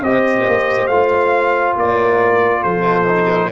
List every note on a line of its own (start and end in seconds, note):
0.00 0.43 C4
0.00 0.90 G4
0.00 1.78 C5
0.00 0.87 D#5
0.47 0.87 A#3
0.87 1.74 A3
0.87 3.06 F4
0.87 1.74 F5
1.76 2.63 A#3
1.76 2.61 A#4
1.76 2.62 D5
2.61 3.50 F3
2.61 3.48 A4
2.61 3.49 C5
3.06 3.50 D#4